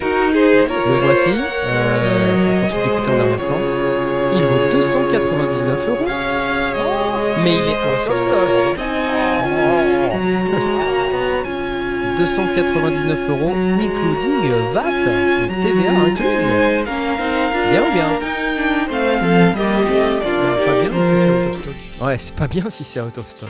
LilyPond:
<<
  \new Staff \with { instrumentName = "violin" } { \time 4/4 \tempo 4 = 89 ais'8 c''8 cis''4 fis''4 dis''4~ | dis''4 cis''2.~ | cis''4 f''4 dis''2 | cis''4 gis''2 ais''4~ |
ais''4 gis''2. | ais''2 gis''4 ais''4 | gis''4 f''2 g''4 | f''4 dis''4 d''4 c''4 | }
  \new Staff \with { instrumentName = "violin" } { \time 4/4 fis'8 gis'8 ais'8 c''8 cis''2 | c''4 gis'2.~ | gis'4 cis''2 c''4 | ais'4 dis''4 cis''2~ |
cis''1~ | cis''1 | c''4 ais'2. | c''8 a'8 g'4 f'8 g'8 ais'4 | }
  \new Staff \with { instrumentName = "viola" } { \time 4/4 dis'4 f'4 ais'2 | gis'8 fis'8 f'2.~ | f'4 gis'2. | f'4 dis'4 f'4 fis'4~ |
fis'4 f'2. | fis'2 f'4 fis'8 f'8 | dis'4 cis'8 dis'8 f'8 d'8 dis'8 d'8 | c'4 ais8 c'8 d'8 dis'8 f'4 | }
  \new Staff \with { instrumentName = "cello" } { \time 4/4 dis'4 ais4. gis8 fis4 | gis4 cis2.~ | cis4 cis'4 gis2 | ais4 c'4 cis'4 fis8 gis8 |
ais8 b8 cis'2. | fis8 gis8 ais4 cis'4 fis4 | gis4 ais8 c'8 d'8 ais8 dis'4 | a8 f8 g8 a8 ais4 f4 | }
>>